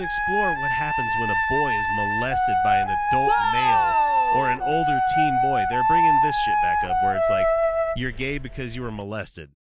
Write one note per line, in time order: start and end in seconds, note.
0.00 0.55 G#5
0.55 2.26 A5
2.28 2.85 F#5
2.85 3.42 G#5
3.42 4.57 A5
4.57 5.71 F#5
5.71 6.28 A5
6.28 6.85 G#5
6.87 7.13 F#5
7.13 7.98 E5